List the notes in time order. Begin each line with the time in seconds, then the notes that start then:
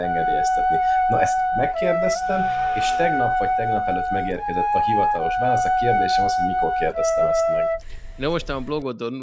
0.00 F#5
1.74 E5
2.15 F#5
4.36 G#5
5.17 F#5
6.93 E5